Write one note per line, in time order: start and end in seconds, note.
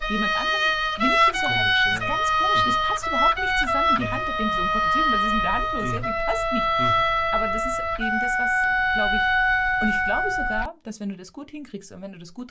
0.01 0.99 D#5
0.99 1.32 E5
1.33 1.99 F#5
2.00 3.00 D#5
3.02 3.35 E5
3.36 3.66 F#5
3.66 3.99 E5
3.99 5.99 D#5
6.02 7.99 E5
7.99 10.65 F#5